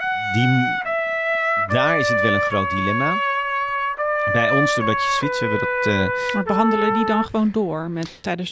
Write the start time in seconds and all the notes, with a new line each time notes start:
0.00 F#5
0.84 E5
1.69 D5
2.50 C#5
3.97 D5
4.79 C#5
5.21 B4
6.46 A4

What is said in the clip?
die, daar is het wel een groot dilemma. Bij ons, doordat je switcht, we hebben dat eh, Maar behandelen die dan gewoon door met, tijdens